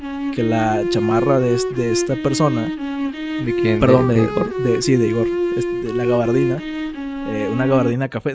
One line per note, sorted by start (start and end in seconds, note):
0.00 0.34 C#4
0.36 0.70 D#4
0.70 1.38 F4
1.38 1.72 F#4
1.75 2.09 F4
2.09 2.77 D#4
2.77 3.12 C#4
3.13 3.45 D#4
3.45 3.80 F4
3.80 4.14 G4
4.17 4.50 G#4
4.50 4.81 F#4
4.81 5.85 F4
5.86 6.21 F#4
6.22 6.57 F4
6.58 6.93 D#4
6.94 7.92 C#4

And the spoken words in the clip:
que la chamarra de, de esta persona, ¿De quién? perdón, ¿De- de, de Igor? de- sí, de Igor, es de la gabardina, eh, una gabardina café.